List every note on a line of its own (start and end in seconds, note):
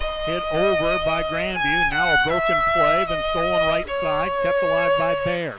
0.00 1.53 D#5
1.53 1.91 G#5
1.91 2.29 F#5
2.29 3.06 E5
3.06 3.83 D#5
3.87 5.38 C#5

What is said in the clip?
Hit over by Grandview. Now a broken play. Van Solen right side. Kept alive by Bear.